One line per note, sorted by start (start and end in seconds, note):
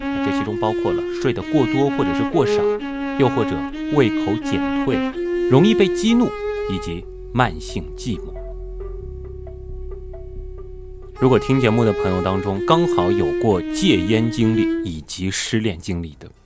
0.00 0.46 C#4
0.46 1.39 F4
1.41 1.86 D#4
1.86 2.32 C#4
2.32 2.79 G#3
2.79 3.72 C#4
3.73 4.42 D#4
4.42 4.88 C#4
4.88 5.11 C4
5.14 6.07 F4
6.07 6.99 G#4
6.99 11.16 F#4
11.16 12.55 G#4
12.56 13.49 F4
13.51 14.41 D#4
14.41 14.87 E4